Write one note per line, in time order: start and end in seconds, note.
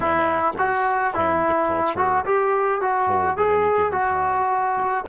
0.00 0.54 E4
0.58 1.14 F#4
1.14 1.97 E4
1.97 2.25 F#4
2.25 2.81 G4
2.81 3.37 F#4
3.37 3.92 G#4
3.92 5.04 F#4